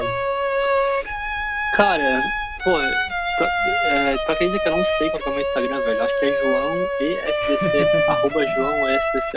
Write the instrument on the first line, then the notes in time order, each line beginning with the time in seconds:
violin
0.00 C#5
1.05 G#5
2.59 F#5
3.09 F5
4.13 D#5
5.20 C#5
7.25 D5
8.30 E5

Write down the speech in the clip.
aí. Cara, pô, tu, é, tu acredita que eu não sei qual é o meu Instagram, velho? Acho que é João ESDC, arroba João ESDC,